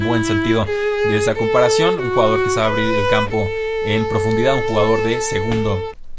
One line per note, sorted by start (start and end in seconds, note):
0.00 0.64 E4
0.66 1.32 G#4
1.34 1.98 A4
1.98 2.62 F#4
2.62 3.28 B4
3.29 5.93 A4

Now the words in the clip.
buen sentido de esa comparación, un jugador que sabe abrir el campo en profundidad, un jugador de segundo